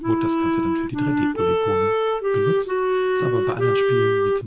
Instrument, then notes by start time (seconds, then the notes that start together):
clarinet
0.00 E4
0.90 D4
1.34 A4
2.21 G4
2.66 F#4
3.57 G4